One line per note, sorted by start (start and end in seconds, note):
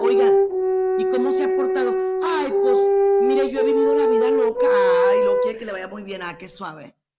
0.00 0.49 G4
0.49 2.49 F#4
2.49 3.50 G4
3.55 4.55 A4
4.55 5.57 B4